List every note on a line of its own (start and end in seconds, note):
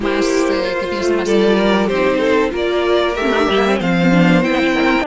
0.00 0.93 A#3
0.00 0.64 E4
0.00 0.62 G4
0.00 1.27 C5
0.62 1.25 F4
0.62 1.91 F4
0.98 1.26 A3
1.25 1.89 G3
1.25 1.55 A4
1.25 1.87 D5
1.55 1.87 A#4
1.87 2.52 C4
1.87 2.50 D#4
1.87 2.18 G4
1.87 2.50 C5
2.18 2.50 A4
2.50 3.15 A#3
2.50 3.13 F4
2.50 3.78 A#4
2.50 3.15 D5
3.15 3.47 A3
3.15 3.78 G4
3.15 3.78 E5
3.49 3.80 G3
3.79 4.42 F3
3.79 4.11 C4
3.79 4.73 C5
3.79 4.43 F5
4.11 4.42 D4
4.42 5.04 C4
4.42 5.04 E4
4.42 5.04 G5
4.73 5.04 A#4